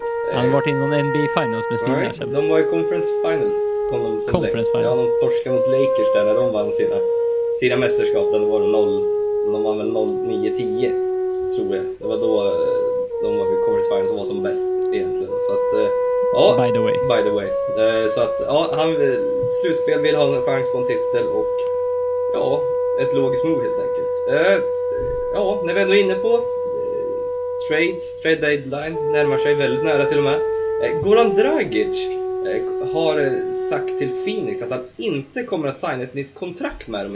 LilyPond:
\new Staff \with { instrumentName = "horn" } { \time 4/4 \tempo 4 = 55 ais'2 gis'2 | ais'4 c''4 ais'4 gis'4~ | gis'4 fis'2 b'4 | ais'4 fis'4 b'2 |
cis''4 b'2.~ | b'1~ | b'2~ b'8 a'4.~ | a'8 g'8 fis'2. | }